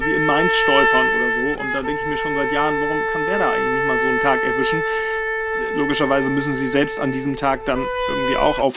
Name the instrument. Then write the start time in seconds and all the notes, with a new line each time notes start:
oboe
0.00 A4
1.57 G#4
1.83 A4
7.74 B4